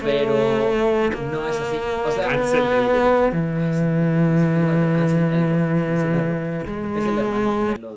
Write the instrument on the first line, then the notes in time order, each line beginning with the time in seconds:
cello
0.00 A3
1.13 A#3
2.22 B3
3.32 E3
6.66 G#3